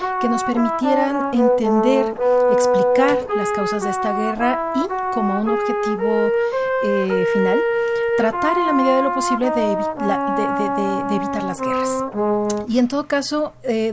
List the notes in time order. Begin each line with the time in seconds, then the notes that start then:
0.00 F#4
0.55 E4
0.82 D4
1.09 C#4
1.35 B3
1.61 A3
2.16 B3
3.29 G#4
3.81 F#4
4.39 E4
4.89 F#4
5.46 G#4
5.99 A#4
6.52 C5
7.08 A#4
8.32 F4
9.42 D#4
9.95 C#4
11.57 C4
12.13 G#3